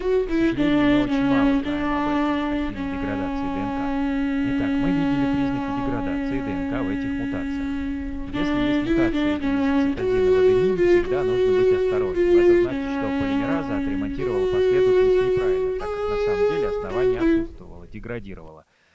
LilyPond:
\new Staff \with { instrumentName = "viola" } { \time 4/4 \tempo 4 = 110 fis'8 e'8 d'4 cis'4 d'4~ | d'4 cis'2.~ | cis'1~ | cis'2.~ cis'16 d'8.~ |
d'16 e'8 d'8 cis'4 fis'4. f'16~ | f'16 fis'2 f'4 cis'8.~ | cis'2 fis'2~ | fis'4 gis'2 fis'8 e'8 | }